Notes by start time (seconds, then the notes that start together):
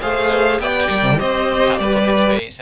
0.00 A3 G#4 C5 F5
0.59 B3 G4 D5 G5
0.89 G3
1.19 C4 C5 D#5
1.78 G3 B4 D5